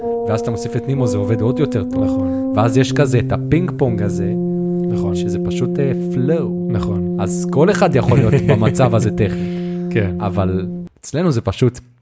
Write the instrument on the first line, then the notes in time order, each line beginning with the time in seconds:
tuba
0.00 A#3
0.95 B3
1.91 C4
2.87 C3
3.86 F3